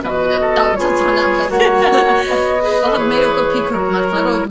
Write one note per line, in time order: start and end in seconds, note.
0.00 0.74 B2
0.00 0.76 F#4
0.00 0.40 B4
0.00 0.75 D#5
0.40 0.77 A4
0.75 1.49 B3
0.75 1.47 F4
0.75 1.52 G#4
0.75 1.49 C#5
1.47 2.23 A#3
1.47 2.58 F#4
1.47 2.63 C#5
1.47 2.23 F#5
2.26 2.96 B3
2.26 2.98 D#5
2.61 2.79 G#4
2.61 3.73 B4
2.83 2.98 A4
2.96 3.70 E3
2.96 3.72 G#4
2.96 4.46 C#5
3.73 4.47 F#3
3.73 4.11 F#4
3.73 4.47 A#4
4.11 4.48 E4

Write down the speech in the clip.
გამოვიდა დაუცაცხანა ამ კაცებს ოღონდ მე უკვე ფიქრობ მართლა რომ